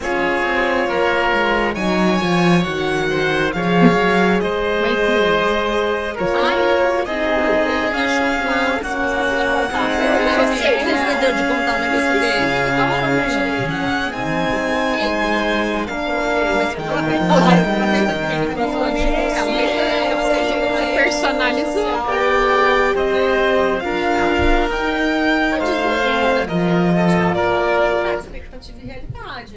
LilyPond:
<<
  \new Staff \with { instrumentName = "violin" } { \time 4/4 \tempo 4 = 68 cis''2 gis''4 fis''4 | f''4 dis''2 cis''4 | dis''4 f''4 fis''2 | f''2.~ f''8 fis''8 |
gis''2 f''4 g''4~ | g''4 f''2.~ | f''4 g''4 dis''4 f''4 | g''4 f''4 dis''4 d''4 | }
  \new Staff \with { instrumentName = "oboe" } { \time 4/4 gis'4 ais'4 cis''4. c''8 | cis''4 c''2 ais'4 | gis'2 fis'4 gis'4~ | gis'1~ |
gis'4 c''4 ais'2~ | ais'1~ | ais'4 d''4 c''4 ais'4~ | ais'4 c''4 ais'8 a'8 ais'4 | }
  \new Staff \with { instrumentName = "horn" } { \time 4/4 f'2 dis'8 f'8 fis'4 | gis'2. f'4 | dis'4 cis'8 c'8 cis'4 dis'4 | cis'1 |
dis'2 d'4 dis'4~ | dis'4 d'2.~ | d'4 g'2 f'4 | dis'4. c'8 f'2 | }
  \new Staff \with { instrumentName = "cello" } { \time 4/4 cis'8 c'8 ais8 gis8 fis8 f8 dis4 | f8 fis8 gis2 ais4 | c'4 cis'4 ais4 c'4 | cis'2 cis4 cis'4 |
c'4 gis4 ais4 dis8 f8 | g8 dis8 ais2.~ | ais4 b4 c'4 d'4 | dis'4 a4 f4 ais4 | }
>>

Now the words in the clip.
fiz aquela zoeira, né, que eu postei lá no, no- no nosso grupo, né, que eu pus. Mas e ele? Gostou? Ah, ele comeu. Ai. Ele, ele achou o máximo. Esqueci de contar. eu Como Você assim viu? que você esqueceu de contar um negócio Esqueci. desse? O que, que a ele hora que eu comeu? tirei da, da- Porque eu coloquei. Peguei o caminhão, coloquei Mas melão. Ela fez, ela fez, ela fez aqueles ele caminhões. Ela É, ela eu fez um Personalizou social, pra tudo, né? Tudo enfiado lá, né? Mas de zoeira, né? Pra eu tirar foto e brincar de expectativa e realidade,